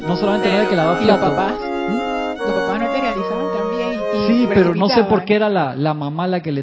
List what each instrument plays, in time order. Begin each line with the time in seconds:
0.00 bassoon D#4, horn F#4, saxophone A#4, violin F#5
0.77 bassoon C4, horn D#4, saxophone G#4
1.58 bassoon C#4, horn F4, violin F5
1.96 bassoon C4, horn D#4
2.35 bassoon A#3, horn C#4, saxophone C#5, violin F#5
2.77 bassoon G#3, violin F5
3.15 bassoon F#3, horn A#4, violin D#5
3.93 bassoon G#3, horn G#4, saxophone C5
4.35 horn F#4, saxophone A#4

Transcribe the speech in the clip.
No solamente no había Cero, que lavar Y los platos. papás, ¿Mm? los papás no te realizaban también. Y, y Sí, pero no sé por qué era la, la mamá la que le